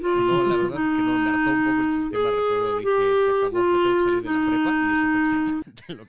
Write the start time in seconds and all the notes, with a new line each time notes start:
0.00 F4
0.72 D#4
2.10 G#4
2.82 G4
3.51 F4
4.23 D#4